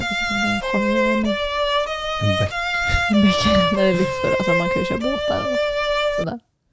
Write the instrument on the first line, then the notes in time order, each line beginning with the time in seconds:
violin
0.00 F5
0.61 C5
1.24 D5
1.86 D#5
2.51 F5
3.12 D5
3.75 C5
5.00 D5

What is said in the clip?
jag vet inte om det är en sjö, men En bäck. en bäck. när det är lite större. Alltså man kan ju köra båtar och sådär.